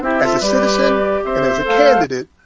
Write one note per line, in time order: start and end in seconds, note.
0.00 0.40 C4
0.00 0.22 E4
0.00 0.22 G4
0.00 0.42 E5
0.22 0.42 F4
0.22 0.39 A4
0.39 1.21 G3
0.39 1.61 G4
0.39 1.20 B4
0.39 1.23 D5
1.23 1.65 C4
1.23 2.04 C5
1.23 1.64 E5
1.61 2.04 A3
1.61 2.02 A4
1.61 2.04 F5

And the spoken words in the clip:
As a citizen and as a candidate,